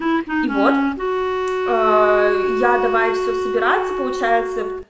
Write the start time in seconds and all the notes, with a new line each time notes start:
0.00 E4
0.26 D#4
0.47 C#4
0.96 F#4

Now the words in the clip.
И вот, э, я давай все собираться, получается,